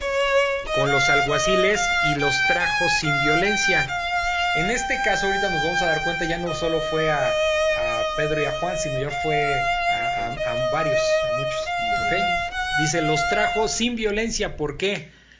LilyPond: \new Staff \with { instrumentName = "violin" } { \time 4/4 \tempo 4 = 139 cis''4. dis''8 f''4 dis''4 | f''4 g''4 gis''4 f''4 | g''4 f''2 g''4~ | g''2. dis''4~ |
dis''1~ | dis''4 f''2. | dis''2. f''4~ | f''4 fis''4 f''2 | }